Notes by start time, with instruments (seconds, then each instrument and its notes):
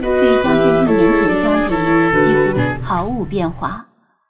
0.00 tuba B3, viola F#4, oboe B4, flute D#5
0.43 tuba E3, viola G4, flute E5
0.86 tuba A3, viola E4, oboe A4, flute C#5
1.08 tuba G#3
1.26 tuba F#3, viola D4, flute D5
1.52 oboe G#4
1.68 tuba E3, viola E4, oboe A4, flute C#5
2.12 tuba D3, viola F#4, flute B4
2.54 tuba B2, viola D4, oboe G#4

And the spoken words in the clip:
与将近一年前相比，几乎毫无变化，